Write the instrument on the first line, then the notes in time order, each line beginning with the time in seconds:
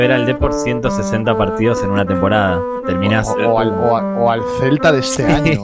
bassoon
0.00 D4
0.39 D3
0.82 G3
1.23 A3
1.62 B3
2.06 C4
2.44 B3
2.82 C4
3.25 B3
3.54 A3
3.96 G3
4.35 B3
4.77 C4
5.20 D4